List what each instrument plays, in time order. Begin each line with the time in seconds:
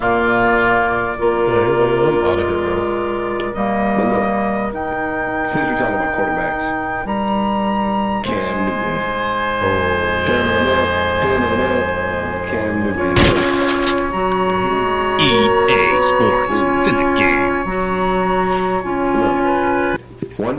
0.00 bassoon A#2, clarinet A#3, oboe F4, flute D5
1.17 bassoon A#3, clarinet F4, oboe A#4
2.34 bassoon G#3
3.53 bassoon G3, clarinet A#3, flute D#5
4.70 clarinet D#4, bassoon D#4, flute G5
7.05 bassoon G3, flute A#5
8.24 bassoon G#3, oboe C5, flute G#5
12.95 bassoon C#4, clarinet F4, oboe C#5
14.11 bassoon F#3, clarinet F#4, flute A#5
14.69 bassoon G#3
15.28 bassoon A#3
15.87 bassoon B3
16.47 bassoon C#4, clarinet F4, flute G#5
17.65 bassoon F#3, clarinet F#4, flute A#5
18.82 bassoon C#4, clarinet F4, flute G#5
19.44 oboe B4